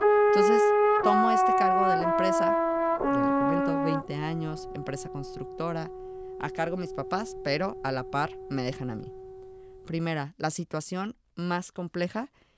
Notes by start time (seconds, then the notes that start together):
0.00 G#4
1.02 F#4
2.00 E4
3.02 C#4
4.02 F#4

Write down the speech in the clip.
Entonces, tomo este cargo de la empresa, ya lo comento, 20 años, empresa constructora, a cargo mis papás, pero a la par me dejan a mí. Primera, la situación más compleja,